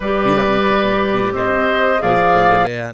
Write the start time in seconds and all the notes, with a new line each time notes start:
0.00 G3 G4 B4 D5
1.31 C4 C5 D#5
1.98 F3 G#4 D5 F5